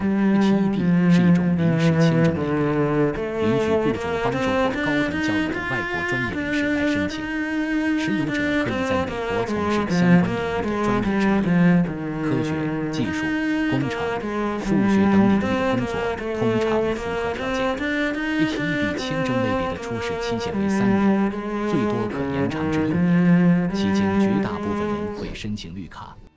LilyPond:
\new Staff \with { instrumentName = "cello" } { \time 4/4 \tempo 4 = 76 g4 f4 e4 d4 | a4 ais8 c'8 d'8 dis'8 f'4 | d'4 dis'4. d'8 c'8 ais8 | gis8 f8 ais8 gis8 g8 f8 dis4~ |
dis8 dis'4 ais8 gis8 g4 c'8 | ais8 a4 ais8 c'8 d'8 dis'8 d'8 | c'4 ais4 g4 gis4 | cis8 dis8 f4 g4 gis4 | }